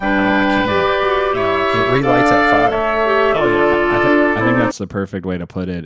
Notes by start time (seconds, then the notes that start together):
0.00 G3 D4 B4 G5
0.67 G4 D5
1.01 F#4
1.34 E4 C#5 E5
1.99 D4 A4 D5 F5
2.69 A3 C#5 E5
3.05 G4
3.35 D3 F4 A4 D5
4.02 D4
4.37 C4 E4
4.54 D#4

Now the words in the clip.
I don't. I can't. Yeah. uh, You know. I It can't. It relights that fire. oh yeah. I, I think I think that's the perfect way to put it.